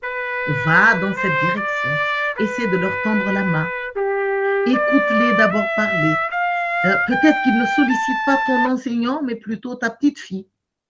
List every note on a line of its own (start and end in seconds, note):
0.02 1.16 B4
1.16 1.56 C5
1.56 2.35 D5
2.36 3.94 B4
3.95 4.72 G4
4.72 5.50 D5
5.50 6.29 E5
6.31 7.09 F5
7.10 7.89 G5
7.89 8.68 A5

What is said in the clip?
Va dans cette direction. Essaie de leur tendre la main. Écoute-les d'abord parler. Euh, peut-être qu'ils ne sollicitent pas ton enseignant, mais plutôt ta petite fille